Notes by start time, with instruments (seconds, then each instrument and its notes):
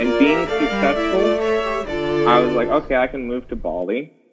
0.00 cello A#3, viola F4, violin A#4 D5
0.25 viola G4, violin E5
0.47 cello A3, viola A4, violin D5 F5
0.61 viola A#4
0.71 cello G3
0.90 cello A3, viola E4, violin E5
1.15 viola F4, violin D5
1.39 viola A4, violin C#5 E5
1.63 viola G4
1.85 cello D3, viola F4, violin A4 D5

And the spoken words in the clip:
and being successful, I was like, okay, I can move to Bali